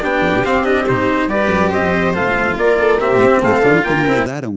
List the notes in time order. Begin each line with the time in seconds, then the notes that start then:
0.00 B3 D4 G4 G5
0.44 C4 F5
0.63 D4 D#5
0.87 D#4 C5
1.27 G3 G4 B4 D5
1.69 C4 C5 D#5
2.13 A3 F4 F5
2.58 A#3 A#4 D5
2.79 A4
2.99 C4 G4 E5
3.20 C4
3.41 A3 A4 F5
3.61 D4 F4
3.84 A#3 A#4 G5
4.06 C4 E4